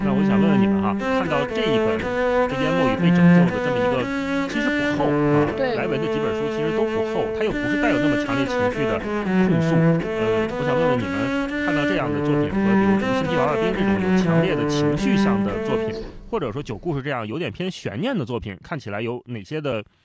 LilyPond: \new Staff \with { instrumentName = "cello" } { \time 4/4 \tempo 4 = 120 g2 c'8 b8 a4 | b4 c'4 f4 b4 | cis'4 d'4 d4 a4~ | a2. d'4~ |
d'8 cis'8 b8 a8 gis8 fis8 e4 | a4 b4 cis'4 d'4 | d4 g4 c'8 b8 a8 g8 | fis8 e8 d4 g4 a4 | }